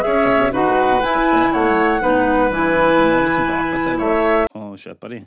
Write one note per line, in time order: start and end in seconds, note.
0.00 0.50 G#4
0.00 0.52 C#5
0.00 0.51 E5
0.06 0.52 C#4
0.52 1.02 D#4
0.52 1.01 F#4
0.52 1.51 B4
0.52 1.02 F#5
1.02 1.52 E4
1.02 2.00 E4
1.02 1.52 G#5
1.52 2.01 A3
1.52 2.01 C#5
1.52 2.51 F#5
2.00 2.49 B3
2.00 2.49 D#4
2.00 3.98 B4
2.49 3.98 E3
2.49 4.47 E4
2.49 3.99 G#5
3.98 4.47 A3
3.98 4.47 C#5
3.98 4.47 E5